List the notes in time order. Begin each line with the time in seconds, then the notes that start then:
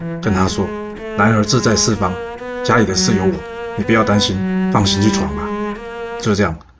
0.00 E3
0.22 F#3
0.48 G#3
0.98 A3
1.44 G#3
1.92 A#3
2.39 B3
2.89 F#3
3.34 A#3
3.83 B3
4.32 F#3
4.81 G3
5.28 G#3
5.76 A#3